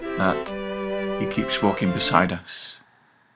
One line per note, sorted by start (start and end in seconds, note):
0.00 0.47 C4
0.00 0.21 E4
0.00 0.25 G4
0.00 0.45 E5
0.21 0.43 F#4
0.21 0.46 A4
0.44 1.35 G3
0.44 1.80 G4
0.44 1.37 B4
0.44 1.35 D5
1.35 1.57 C4
1.35 2.28 C5
1.35 1.80 E5
1.60 1.82 A#3
1.82 2.27 A3
1.82 2.04 C4
1.82 2.28 F5
2.04 2.27 D4